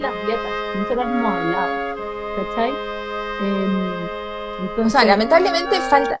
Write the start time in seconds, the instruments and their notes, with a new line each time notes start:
0.00 bassoon G#3, clarinet G#4, oboe C5, flute D#5
0.98 bassoon C#4, oboe C#5, flute F5
1.47 bassoon C#3
1.95 bassoon G#3, oboe C5, flute D#5
5.16 bassoon C#4, oboe C#5, flute F5
5.64 bassoon C4, clarinet A#4, flute G5
5.91 bassoon A#3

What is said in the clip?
las dietas. Nosotros hemos hablado. ¿Cachai? O sea, lamentablemente falta